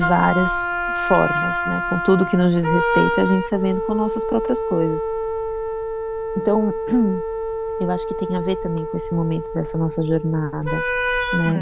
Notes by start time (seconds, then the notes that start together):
0.00 F4
2.63 A#4
3.50 A4
10.65 B4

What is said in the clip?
várias formas, né? Com tudo que nos diz respeito, é a gente se havendo com nossas próprias coisas. Então, eu acho que tem a ver também com esse momento dessa nossa jornada, né?